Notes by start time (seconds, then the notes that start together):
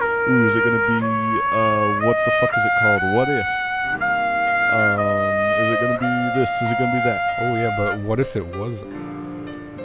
0.00 A#4
1.00 C#5
2.00 D#5
2.51 F5
2.97 F#5
4.00 F5
4.97 D#5
6.00 F5